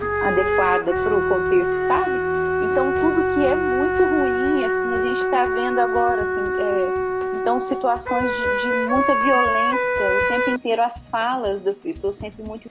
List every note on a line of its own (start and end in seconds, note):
0.00 0.85 G#4
0.86 8.05 F#4
8.06 8.88 B4
8.88 9.72 C#5
9.72 10.56 B4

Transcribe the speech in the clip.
adequada para o contexto, sabe? Então tudo que é muito ruim, assim, a gente está vendo agora, assim, é, então situações de, de, muita violência, o tempo inteiro as falas das pessoas sempre muito